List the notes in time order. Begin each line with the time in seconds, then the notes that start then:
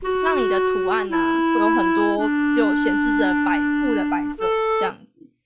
0.02 F#4
1.09 E4
2.17 D4
4.37 A4